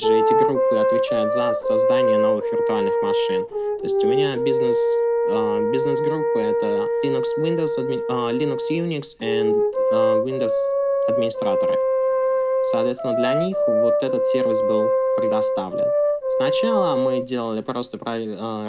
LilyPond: \new Staff \with { instrumentName = "horn" } { \time 4/4 \tempo 4 = 111 a'4 c''4 d''4 c''4~ | c''8 ais'2 gis'8 g'4 | ais'1~ | ais'1~ |
ais'4 gis'4 c''4 cis''4~ | cis''4 c''2. | e''4 d''4 c''2~ | c''4 d''4 c''2 | }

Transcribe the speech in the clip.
же, эти группы отвечают за создание новых виртуальных машин. То есть у меня бизнес Uh, бизнес-группы— это Linux, Windows, uh, Linux, Unix и uh, Windows администраторы. Соответственно, для них вот этот сервис был предоставлен. Сначала мы делали просто э,